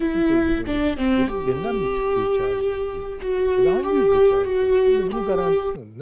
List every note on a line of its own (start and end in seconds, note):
0.00 0.64 E4
0.66 0.97 D4
0.97 1.28 C4
1.28 3.19 G4
3.21 3.83 F#4
3.83 4.44 G4
4.44 5.08 F#4
5.11 5.75 G4